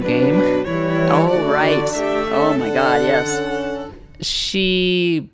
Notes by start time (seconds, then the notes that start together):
0.00 B2 F#3 D4 B4
0.64 E3 G3 E4 C#5
1.27 A3 F#4 D5
1.33 D3
1.62 D4
1.93 A3 G4 E5
2.27 C#4 A4
2.59 D3 D4 F#5
3.24 C#4